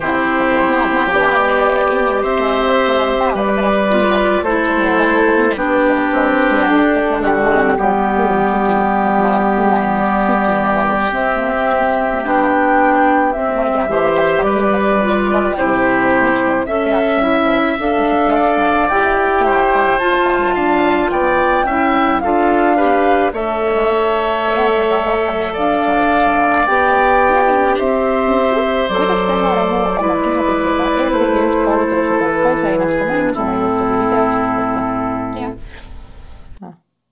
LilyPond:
<<
  \new Staff \with { instrumentName = "flute" } { \time 4/4 \tempo 4 = 54 c''4 d''4 e''4 d''4 | c''4 b'4 a'8 g'4.~ | g'4 d''4 e''4 g''4 | e''4 d''4 c''4 e''4 |
f''4 g''4 a''4 g''4 | f''4 e''2 f''4 | g''4 e''4 d''2 | c''4 b'4 a'2 | }
  \new Staff \with { instrumentName = "oboe" } { \time 4/4 g'2 c''4 b'4 | a'4 g'4. fis'8 g'4~ | g'1~ | g'8 c''8 b'4 g'4 e''4~ |
e''8 d''4 c''4 f''8 d''8 e''8 | a'8 b'8 cis''2 d''4~ | d''4 c''2 b'4~ | b'8 a'4 gis'8 e'2 | }
  \new Staff \with { instrumentName = "clarinet" } { \time 4/4 e'4 g'2~ g'8 f'8 | e'4 d'4.~ d'16 c'16 b4~ | b2 c'4 d'4 | c'8 g'4 f'8 e'4 a'8 e'8 |
a'4 g'4 f'4. e'8 | f'8 g'8 a'2. | g'2 a'4 e'4~ | e'4.~ e'16 d'16 c'2 | }
  \new Staff \with { instrumentName = "bassoon" } { \time 4/4 c'4 b4 c'4 g4 | a4 b8 c'8 d'8 d8 g4~ | g2 c'4 b4 | c'8 e8 g4 c4 cis'4 |
d'4 e'4 f'8 d'8 b8 cis'8 | d'4 a2 d'4 | b4 c'4 fis4 gis4 | a4 e4 a,2 | }
>>